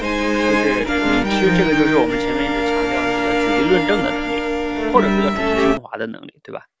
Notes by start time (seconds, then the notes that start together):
0.00 G#3 D#4 C5 G#5
0.83 A#3 D4 A#4 F5
1.01 G#3
1.22 G3 D#4 G5
1.44 F3
1.66 D#3
2.07 A#3 D4 F5
4.75 A3
4.93 G3 E5
5.35 A3 C#4 A4
5.56 G4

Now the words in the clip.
就是你其实这个就是我们前面一直强调那个叫举例论证的能力，或者说叫主题升华的能力，对吧？